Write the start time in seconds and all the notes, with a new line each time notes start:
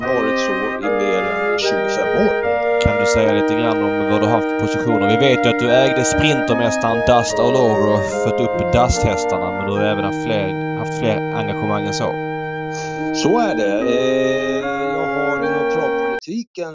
0.00 C4 G4 C5 D#5
0.81 A#3 G#4 D5 F5
1.23 G#3
1.59 G3 A#4 D#5 G5
2.02 G#3
2.42 A#3 D5 F5
3.22 D#4 D#5 G5
4.85 D4 F5
5.67 D#4 D#5 G5
6.09 D4
6.47 C4 D#4 G#5
6.89 A#3
7.29 G#3 C#5 A#5
7.73 G3
8.09 G#3 C5 F5
8.53 F3
8.91 A#3 D4 A#4
9.74 D#3 D#4 G5
12.96 D#4
13.76 C4 G#4 D#5
14.59 C#4 F5
15.37 A#3 A#4 G5